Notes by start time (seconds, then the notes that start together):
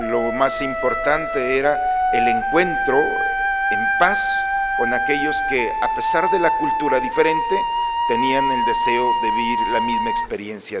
0.00 E5
1.60 F#5
2.39 G5
5.56 A5
7.11 A#5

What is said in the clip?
lo más importante era el encuentro en paz con aquellos que, a pesar de la cultura diferente, tenían el deseo de vivir la misma experiencia